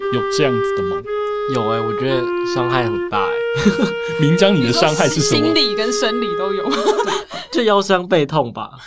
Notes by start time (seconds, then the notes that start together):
0.00 G4
1.03 G#4
2.07 F4
3.12 A#4
5.16 G#4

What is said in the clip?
有这样子的吗？有哎、我觉得伤害很大哎、明章，你的伤害是什么心？理跟生理都有。就腰酸背痛吧。